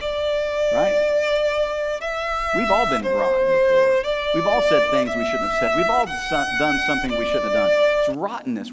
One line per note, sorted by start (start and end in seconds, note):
0.00 2.00 D5
2.00 3.02 E5
3.02 4.04 C5
4.04 5.05 D5
5.06 6.06 E5
6.06 7.07 F#5
7.09 8.11 D5